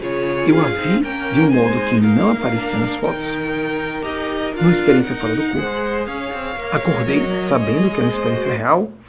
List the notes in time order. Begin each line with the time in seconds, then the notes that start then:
0.00 C#3 F4 G#4 C#5
0.48 C#4 F5
0.76 C4 D#4
1.02 A#3 C#4 A#4 G5
1.49 G#3 D#4 C5 G#5
2.00 A#3 A#4 F5
2.53 D4
3.01 D#3 D#4 G5
4.01 D#4 G4 D#5
4.55 D4 F4 F5
5.01 D#4 F#5
5.56 G#3 G#4 C5
6.06 C#4 C#5 F5
6.33 C4
6.55 A#3 A#4
6.84 G#3
7.05 F#3 D#5
7.54 G#3 G#4
8.10 C5
8.33 F#4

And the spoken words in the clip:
eu a vi de um modo que não aparecia nas fotos, numa experiência fora do corpo, Acordei sabendo que era uma experiência real,